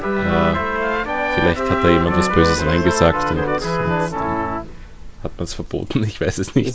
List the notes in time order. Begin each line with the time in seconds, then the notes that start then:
0.00 G3 G4 B4 E5
0.28 F#4
0.53 A3 E4 C5
0.80 F5
1.04 B3 D4 D5 G5
1.54 C4 G4 E5
2.06 F#3 A4 D5
2.29 G#3 B3 B4
2.57 A3 C4 C5
2.84 E4 A4
3.10 D3 F4 B4
3.35 B3 G#4 C5
3.46 F#4 D5
3.60 E3 E4 G#4 B4
3.87 D4
4.10 A2 C#4 E4 A4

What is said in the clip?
Äh, vielleicht hat da jemand was Böses reingesagt und, und dann hat man es verboten, ich weiß es nicht.